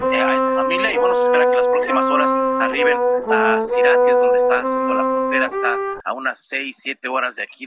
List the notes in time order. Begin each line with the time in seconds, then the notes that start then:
0.00 C4
0.94 B3
1.86 C4
2.75 B3
3.25 A3
3.68 B3
4.60 C4
5.51 G4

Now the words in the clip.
a esta familia y bueno, se espera que en las próximas horas arriben a Cirat, que es donde está haciendo la frontera, está a unas seis, siete horas de aquí,